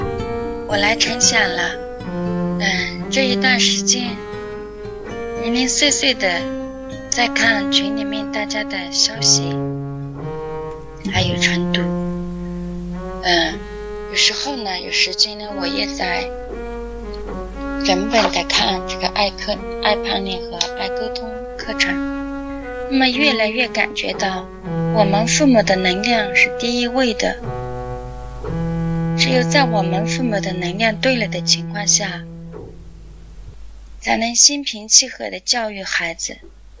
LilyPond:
\new Staff \with { instrumentName = "double bass" } { \time 4/4 \tempo 4 = 59 ais4 b4 f4 g4 | gis4 ais4 c'4 cis'4~ | cis'4 cis4 dis4 f4~ | f8. fis8 gis2 cis'8 b16~ |
b16 ais8 gis16 fis16 cis'4 fis4 ais8.~ | ais16 b4 cis'4 b8 a8 gis8 fis16~ | fis16 e4 b4.~ b16 b,4 | e1 | }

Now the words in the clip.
我来呈享了。嗯，这一段时间零零碎碎的在看群里面大家的消息，还有晨读。嗯，有时候呢，有时间呢，我也在整本的看这个爱课、爱叛逆和爱沟通课程。那么，越来越感觉到我们父母的能量是第一位的。只有在我们父母的能量对了的情况下，才能心平气和的教育孩子，